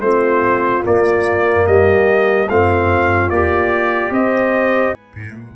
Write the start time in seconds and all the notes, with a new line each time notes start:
0.00 A3 C4 F4 C5
0.83 A#3 D5
1.66 G3 G4 D#5
2.48 A3 C4 F4 F5
3.29 A#3 G4 D5
4.10 C4 C5 D#5